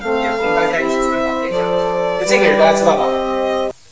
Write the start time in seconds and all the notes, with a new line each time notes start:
0.00 A3 C4 A4 F5
0.39 B3 D4
0.73 C4 E4 G4 E5
1.12 C5
1.49 F3 A4 D5
2.23 G3 G4 B4
2.95 C4 C5 D#5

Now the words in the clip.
也供大家一起参考联想一下，就这个人大家知道吧？